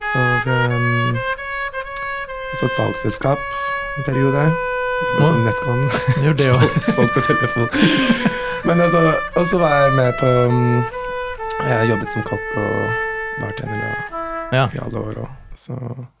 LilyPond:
\new Staff \with { instrumentName = "oboe" } { \time 4/4 \tempo 4 = 132 gis'4 ais'8 cis''4 c''8 cis''8. c''16 | cis''4 c''2 cis''4~ | cis''4 b'2.~ | b'2 cis''4 d''4~ |
d''4 c''4 b'4 d''4~ | d''8 cis''8 d''4 e''4 a'4 | b'4 a'4. gis'8 a'4~ | a'2 gis'4 e'4 | }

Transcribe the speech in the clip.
Og um, så et salgsselskap en periode. Jobber Å. for NetCon. Gjør det òg. Solgt på telefon. Men altså, og så var jeg med på um, Jeg jobbet som kokk og bartender og, Ja. i alle år. Og, så.